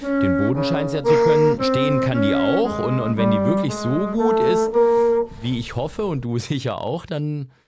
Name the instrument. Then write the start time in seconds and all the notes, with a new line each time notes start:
bassoon
0.00 C#4
0.53 C#3
1.03 A#3
1.58 C4
2.12 C#4
2.63 G#3
3.16 G3
3.66 G#3
4.17 A3
4.72 A#3